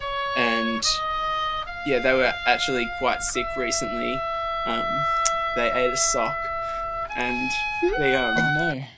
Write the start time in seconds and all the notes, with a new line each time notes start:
0.00 C#5
0.83 D#5
1.66 F5
3.34 E5
7.09 G#5
7.92 F#5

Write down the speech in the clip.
and yeah, they were actually quite sick recently. Um, they ate a sock, and they um Oh no.